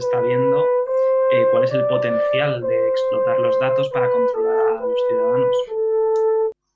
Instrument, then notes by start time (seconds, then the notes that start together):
horn
0.00 B4
0.86 C5
1.70 D5
2.60 C5
3.91 B4
4.34 A4
4.80 B4
5.68 A4